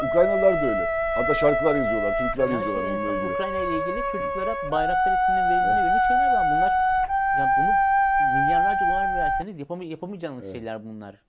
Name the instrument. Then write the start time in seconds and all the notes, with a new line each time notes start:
flute
0.00 E5
2.37 C#5
4.70 F#5
7.07 G5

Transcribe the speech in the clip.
Ukraynalılar da öyle. Hatta şarkılar yazıyorlar, türküler Yani yazıyorlar işte bununla ilgili. Ukrayna ile ilgili çocuklara Bayraktar isminin verildiğine yönelik şeyler var. Bunlar ya bunu milyarlarca dolar verseniz yapamay yapamayacağınız şeyler bunlar.